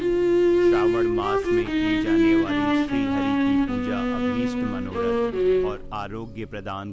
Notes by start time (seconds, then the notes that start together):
0.00 F4
1.23 G4
1.44 F4
1.66 D#4
2.05 E4
2.47 D4
2.88 C#4
3.67 B3
4.94 A#3
5.33 F#3